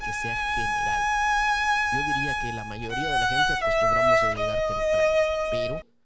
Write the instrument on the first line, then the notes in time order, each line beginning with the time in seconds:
violin
0.00 G#5
2.89 F#5
3.61 E5
4.36 D#5